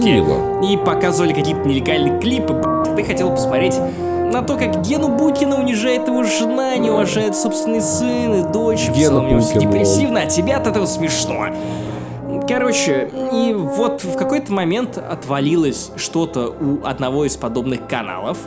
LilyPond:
\new Staff \with { instrumentName = "horn" } { \time 4/4 \tempo 4 = 133 g'1 | f'4 dis'4.~ dis'16 c'4~ c'16~ | c'8. f'4 dis'4 cis'4~ cis'16~ | cis'8. dis'2 d'4 dis'16~ |
dis'1~ | dis'1~ | dis'2. cis'4~ | cis'4 c'4 cis'4 c'4 | }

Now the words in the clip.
мило. И показывали какие-то нелегальные клипы, блядь. Ты хотел посмотреть на то, как Гену Букина унижает его жена, не уважает собственный сын и дочь. В Гена целом, у него всё Букин, лол. депрессивно, а тебе от этого смешно. Короче, и вот в какой-то момент отвалилось что-то у одного из подобных каналов.